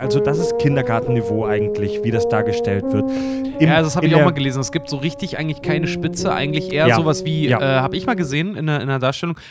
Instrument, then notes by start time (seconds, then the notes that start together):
tuba
0.02 G#3
0.38 A#3
0.70 B3
1.06 A#3
1.39 G#3
2.12 A#3
2.81 C4
3.52 C#4
5.64 F3
6.18 F#3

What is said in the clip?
Also das ist Kindergartenniveau eigentlich, wie das dargestellt wird. Im- ja, das habe ich auch mal gelesen. Es gibt so richtig eigentlich keine Spitze, eigentlich eher Ja. sowas wie, Ja. äh, habe ich mal gesehen in der, in der Darstellung.